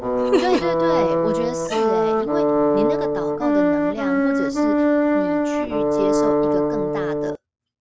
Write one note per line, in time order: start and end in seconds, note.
0.00 0.57 B2
0.59 1.70 E3
1.70 2.25 A3
2.25 3.38 D3
3.38 3.95 D4
3.95 4.52 C#4
4.54 5.67 D4
5.69 7.35 D3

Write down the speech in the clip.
对对 对，我觉得是诶，因为你那个祷告的能量，或者是你去接受一个更大的、